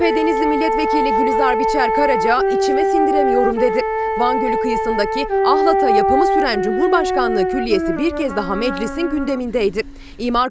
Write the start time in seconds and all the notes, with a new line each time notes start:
0.00 A4
2.35 G4
3.55 A4
5.29 G4
6.49 F#4
7.68 E4
7.95 D4
8.27 C#4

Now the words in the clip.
Denizli Milletvekili Gülizar Biçer Karaca içime sindiremiyorum dedi. Van Gölü kıyısındaki Ahlat'a yapımı süren Cumhurbaşkanlığı Külliyesi bir kez daha meclisin gündemindeydi. İmar